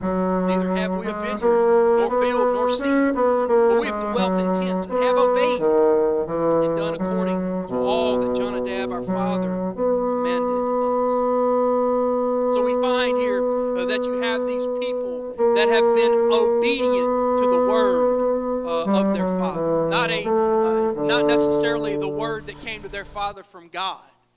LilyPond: \new Staff \with { instrumentName = "bassoon" } { \time 4/4 \tempo 4 = 86 fis4. gis8 ais4 b4 | cis'8 b8 ais8 gis8 fis4 b4 | dis4 e4 fis4 b,4~ | b,4 fis4 b2~ |
b1~ | b2 ais2 | b2. g8 fis8 | e4 a4 d2 | }